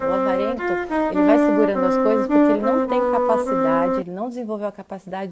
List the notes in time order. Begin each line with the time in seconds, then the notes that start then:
0.00 C4
0.57 F4
0.89 D#4
1.13 D4
1.74 C4
2.28 D4
2.61 C4
2.87 B3
3.44 C4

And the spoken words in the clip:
O avarento, ele vai segurando as coisas porque ele não tem capacidade, ele não desenvolveu a capacidade